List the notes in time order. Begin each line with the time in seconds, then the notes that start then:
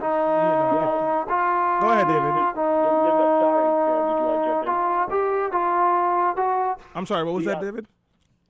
0.00 D#4
1.29 F4
2.55 D#4
4.66 F4
5.10 G4
5.51 F4
6.36 F#4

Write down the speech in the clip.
Yeah, no, I well, get that. Go ahead, David. The, the, the, sorry, Stan. Did you want to jump in? I'm sorry. What was that, uh, David?